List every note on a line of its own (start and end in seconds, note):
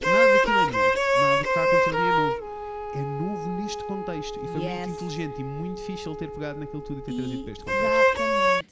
0.02 0.45 C5
0.45 0.69 A#4
0.72 0.95 C5
0.95 1.43 C#5
1.44 1.92 C5
1.92 2.40 A#4
2.40 7.67 G#4
7.67 8.15 C5
8.16 8.61 C#5